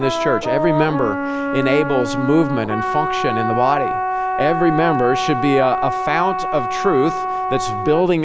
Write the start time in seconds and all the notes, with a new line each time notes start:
0.00 E4
0.43 D#4
0.88 C#4
2.69 F#4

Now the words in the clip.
this church. Every member enables movement and function in the body. Every member should be a, a fount of truth that's building